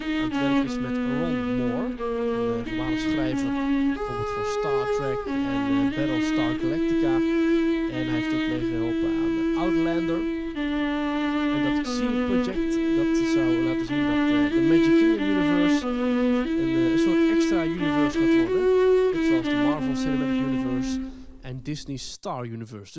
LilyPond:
\new Staff \with { instrumentName = "viola" } { \time 4/4 \tempo 4 = 91 dis'8 cis'8 b2 ais4 | dis'4 cis'4 gis'2 | cis'4 dis'4 e'2 | dis'4 e'2. |
d'2 b4 e'4~ | e'4 d'4 e'4 d'4 | b4 e'2 d'8 e'8 | fis'4 e'8 d'8 c'2 | }